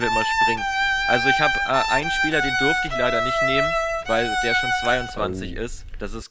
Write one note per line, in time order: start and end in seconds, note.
0.00 0.57 A5
0.57 1.73 G5
1.73 2.02 A5
2.02 2.30 G5
2.30 2.89 F#5
2.90 4.04 E5
4.04 5.21 F#5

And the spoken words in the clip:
wir immer springen. Also ich habe äh, einen Spieler, den durfte ich leider nicht nehmen, weil der schon 22 oh. ist. Das ist